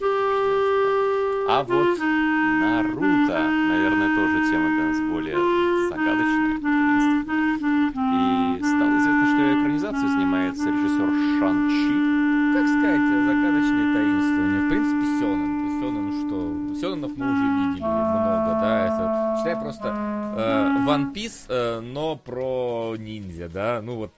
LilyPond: \new Staff \with { instrumentName = "clarinet" } { \time 4/4 \tempo 4 = 91 g'2~ g'8 f'8 dis'4~ | dis'8 d'8 dis'2. | f'4 dis'4 d'4 dis'8 d'8 | c'4 d'2 cis'4 |
d'1~ | d'1~ | d'2 cis'4 a4~ | a2 gis4 cis'4 | }